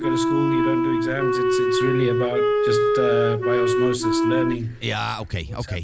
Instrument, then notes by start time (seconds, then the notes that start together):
clarinet
0.00 E4
1.16 F#4
2.30 G#4
3.39 F#4
3.99 E4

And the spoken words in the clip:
go to school, you don't do exams. It's it's really about just uh, by osmosis, learning. Yeah. Okay. Okay.